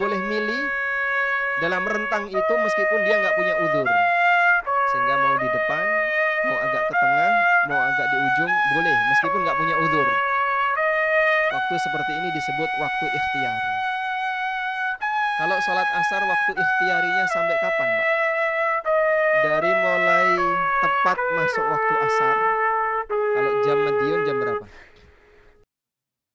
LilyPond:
\new Staff \with { instrumentName = "trumpet" } { \time 4/4 \tempo 4 = 78 cis''2. dis''4~ | dis''4 f''4 cis''4 dis''4~ | dis''4 f''4 fis''4 gis''4 | cis''2 dis''4 fis''4~ |
fis''2.~ fis''8 gis''8~ | gis''4. fis''4 e''4.~ | e''8 dis''4 e''4 cis''4 b'8 | a'2 gis'2 | }